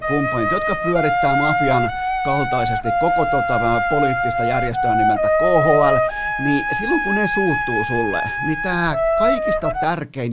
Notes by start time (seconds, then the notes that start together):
0.00 D#5
0.94 F5
1.87 F#5
2.83 F5
4.71 F#5
5.16 D#5
6.08 G#5
8.89 E5
9.35 D#5
9.60 E5
9.72 F#5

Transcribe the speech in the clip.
kumppanit, jotka pyörittää mafian kaltaisesti koko tota poliittista järjestöä nimeltä KHL, niin silloin kun ne suuttuu sulle, niin tämä kaikista tärkein,